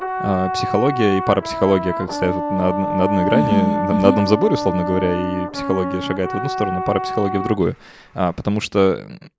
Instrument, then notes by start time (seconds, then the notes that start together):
trombone
0.00 F#4
1.39 E4
2.09 D4
5.52 C#4
6.21 F#4